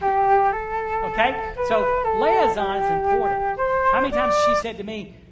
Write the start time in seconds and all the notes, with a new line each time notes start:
0.01 G4
0.52 A4
1.55 B4
2.03 A4
2.57 G4
3.57 C5
4.11 D5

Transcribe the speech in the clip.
okay? So, liaison is important. How many times she said to me,